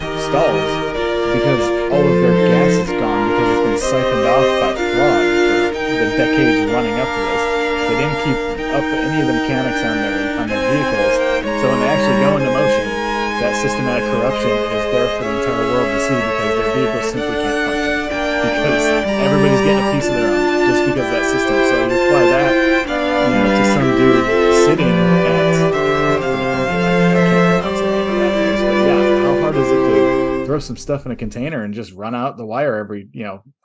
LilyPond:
<<
  \new Staff \with { instrumentName = "violin" } { \time 4/4 \tempo 4 = 63 dis''4 d''4 c''4 ais'4 | dis''4 f''4 g''4 f''4~ | f''4 g''2 gis''8. g''16 | ais''4 gis''2 dis''4 |
e''2 fis''4 g''4 | ais''4 a''4 g''4 a''8 g''8 | f''4 e''4 d''4 e''8 f''8~ | f''8 e''8 d''2 c''4 | }
  \new Staff \with { instrumentName = "violin" } { \time 4/4 ais'2 a'4 f'4 | c''4 ais'2.~ | ais'2. c''4 | cis''4 c''8 ais'8 c''2 |
cis''2 d''2~ | d''2~ d''8 c''4. | d''8 b'8 g'8 a'8 b'4 c''4~ | c''2 b'4 g'4 | }
  \new Staff \with { instrumentName = "viola" } { \time 4/4 g'4 f'4. dis'8 d'4 | g'4 f'4 dis'4 d'4~ | d'4 dis'2.~ | dis'2. gis'4~ |
gis'4 a'2 d'4 | g'4 f'4 g'4 f'8 e'8 | d'4 e'8 f'8 g'2 | a'4 g'8 f'16 e'16 f'4 e'4 | }
  \new Staff \with { instrumentName = "cello" } { \time 4/4 dis4 ais4 f4 ais4 | c'4 d'4 dis'4 ais4~ | ais4 dis'4 d'4 c'8 ais8 | gis8 g8 gis2. |
cis'4 a4 d'4 ais8 a8 | g4 d'4 e'4 f'4 | b8 g8 c'4 f8 e8 d8 c8 | f4 g2 c4 | }
>>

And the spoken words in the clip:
stalls because all of their gas is gone because it's been siphoned off by fraud for the decades running up to this. They didn't keep up any of the mechanics on their on their vehicles, so when they actually go into motion, that systematic corruption is there for the entire world to see because their vehicles simply can't function because everybody's getting a piece of their own just because of that system. So you apply that, you know, to some dude sitting at I forget the name. I, I can't pronounce the name of that place, but yeah, how hard is it to throw some stuff in a container and just run out the wire every, you know,